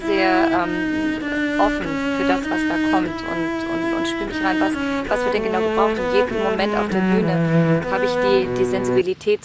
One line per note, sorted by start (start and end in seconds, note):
0.00 0.60 E4
0.60 1.21 D#4
1.21 1.82 D4
1.84 2.43 C#4
2.43 3.04 D#4
3.06 4.28 E4
4.31 4.73 D#4
4.73 5.04 C#4
5.08 5.35 B3
5.35 5.96 A3
5.97 6.27 B3
6.29 6.58 A3
6.58 6.89 G#3
6.91 7.21 F#3
7.21 7.83 E3
7.83 8.42 B3
8.42 9.01 B2